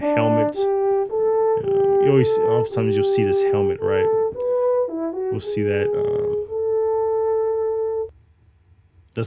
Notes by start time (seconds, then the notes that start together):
0.00 D4
0.54 G4
1.09 A4
1.62 G4
2.14 A4
2.70 G4
3.78 A4
4.34 B4
4.88 E4
5.12 F#4
5.43 G#4
6.48 A4